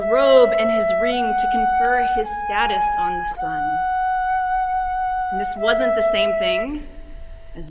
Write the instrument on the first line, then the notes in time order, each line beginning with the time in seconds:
flute
0.00 E5
1.11 F#5
2.23 G#5
3.36 F#5
5.56 E5